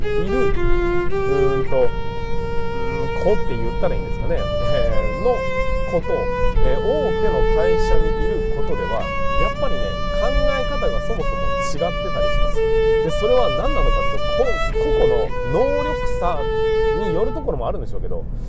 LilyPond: \new Staff \with { instrumentName = "violin" } { \time 4/4 \tempo 4 = 110 gis'8 g'8 f'4 g'4 ais'4~ | ais'1 | d''4 c''2 b'4 | a'1 |
b'8 cis''4 d''2~ d''8~ | d''8 cis''4 d''4. a'4 | d''4 cis''4 d''8 e''8 a'4 | b'2 a'2 | }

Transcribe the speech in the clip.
いるうんとうん子って言ったらいいんですかね、えー、のこと、え、大手の会社にいることではやっぱりね考え方がそもそも違ってたりします。でそれは何なのかというと個々の能力差によるところもあるんでしょうけど